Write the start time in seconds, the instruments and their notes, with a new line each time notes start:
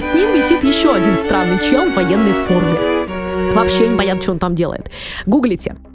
0.00 cello B3, viola D4, violin B4 G5
0.62 cello C#4, viola E4, violin A4 E5
1.23 viola D4, cello D4, violin F#5
1.84 cello A#3, viola C#4, violin F#4
2.15 violin E5
2.46 cello B3, viola D4, violin D5
2.76 viola E4, violin G#4
3.06 cello F#3, viola F#4, violin A#4 C#5